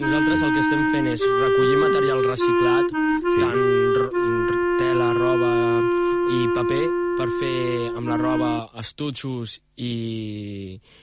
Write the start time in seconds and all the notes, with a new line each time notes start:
0.00 D#4
1.19 G4
2.37 F4
2.89 D#4
3.21 F4
3.50 G4
4.10 F4
8.02 D#4